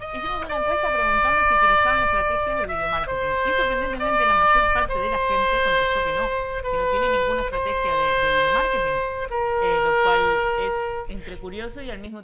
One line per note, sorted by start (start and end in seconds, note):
0.00 0.44 D#5
0.48 2.68 D5
2.68 3.07 E5
3.07 3.95 C5
3.99 4.87 D5
4.89 6.63 C5
6.63 7.51 B4
7.51 9.28 C5
9.30 11.07 A#4